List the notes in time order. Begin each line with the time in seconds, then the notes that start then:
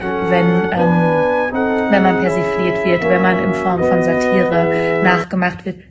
0.00 F#3 C#4 A4 F#5
0.74 B3 D4 B4 G#5
1.51 C4 D#4 A4 F#5
1.87 G#4
2.23 C#4 E4 E5
3.00 A#3 C#4 F#4
3.76 B3 D#5
4.49 E3 G#4 E5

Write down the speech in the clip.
wenn, ähm, wenn man persifliert wird, wenn man in Form von Satire nachgemacht wird.